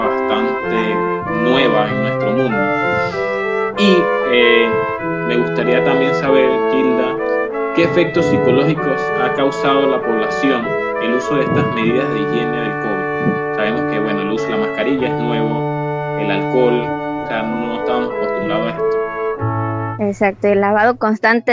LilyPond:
<<
  \new Staff \with { instrumentName = "trumpet" } { \time 4/4 \tempo 4 = 96 c''2 d''4 e''8 f''16 g''16 | f''4 e''4 d''4 c''4 | b'4 e''4 cis''4. d''8 | e''2 d''4 cis''4 |
d''4 e''8 d''8 cis''4 d''4~ | d''2. e''4 | fis''1~ | fis''4 e''4 cis''4 a'4 | }
  \new Staff \with { instrumentName = "horn" } { \time 4/4 g'4 a'4 b'4 c''4 | d''8 c''8 b'8 a'8 b'4 a'4 | gis'2 e'2 | a'4 gis'4 a'2~ |
a'4 b'4 a'2~ | a'1~ | a'1 | b'2 a'4 e'4 | }
  \new Staff \with { instrumentName = "trombone" } { \time 4/4 e'4 f'2 g'4 | a'4 g'4 f'8. e'4~ e'16~ | e'4 b4 a4. b8 | cis'4 b4 fis'4 e'4 |
fis'4 e'2 fis'4~ | fis'2. cis'4 | d'1~ | d'4 e'2 cis'4 | }
  \new Staff \with { instrumentName = "tuba" } { \time 4/4 c'4 f4 e8 d8 c4 | d'8 f8 g4 gis4 a4 | e2 a2~ | a8 cis8 d8 e8 fis8 gis8 a4 |
gis8 fis8 gis4 a4 d4~ | d2 d'4 a4 | d2. d'8 cis'8 | b8 a8 gis8 e8 a4 a,4 | }
>>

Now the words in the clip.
bastante nueva en nuestro mundo. Y eh, me gustaría también saber, Gilda, ¿Qué efectos psicológicos ha causado la población el uso de estas medidas de higiene del COVID? Sabemos que, bueno, el uso de la mascarilla es nuevo, el alcohol, o sea, no estábamos acostumbrados a esto. Exacto, el lavado constante